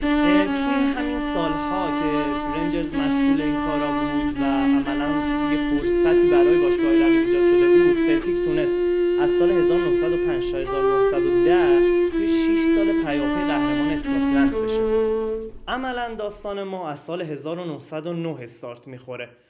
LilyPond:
\new Staff \with { instrumentName = "viola" } { \time 4/4 \tempo 4 = 124 d'4 cis'4 d'2~ | d'2 cis'4 d'4~ | d'4 cis'4 d'2 | f'2 e'4 f'4~ |
f'8 e'8 f'2.~ | f'2 g'4 f'4~ | f'4 e'2 d'4~ | d'4 cis'4 a2 | }